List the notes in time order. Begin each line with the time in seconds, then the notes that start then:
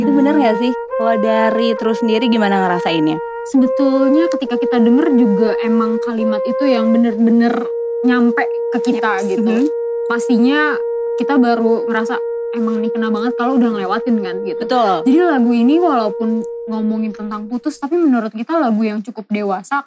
0.00 A#4
0.89 C5
1.77 A#4
3.55 C5
4.44 A#4
6.17 C5
7.08 A#4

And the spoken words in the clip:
itu bener nggak sih kalau dari terus sendiri gimana ngerasainnya Sebetulnya ketika kita denger juga emang kalimat itu yang bener-bener nyampe ke kita gitu. Mhm. Pastinya kita baru ngerasa emang nih kena banget kalau udah ngelewatin kan gitu. betul Jadi lagu ini walaupun ngomongin tentang putus tapi menurut kita lagu yang cukup dewasa